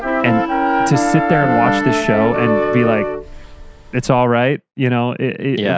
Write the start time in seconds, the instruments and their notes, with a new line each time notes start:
0.00 bassoon C4, clarinet E4, oboe G4, flute E5
0.24 oboe A4, flute F5
0.46 bassoon C#4, oboe A#4, flute G5
0.91 bassoon D4, oboe A4, flute F5
1.37 bassoon F3, clarinet D4
1.60 bassoon G3
1.83 bassoon A3, flute E5
2.09 clarinet C#4
2.29 bassoon D3, clarinet F#4, flute D5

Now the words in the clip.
And to sit there and watch this show and be like, it's all right, you know, it, it, Yeah.